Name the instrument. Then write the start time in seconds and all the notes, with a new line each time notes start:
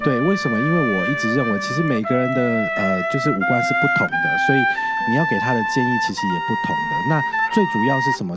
trumpet
0.00 D5
2.03 E5
3.40 F5
4.11 G5
4.75 A5
6.16 A#5
7.32 A5
7.49 A#5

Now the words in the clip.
对，为什么？因为我一直认为，其实每个人的呃就是五官是不同的，所以你要给他的建议其实也不同的。那最主要是什么？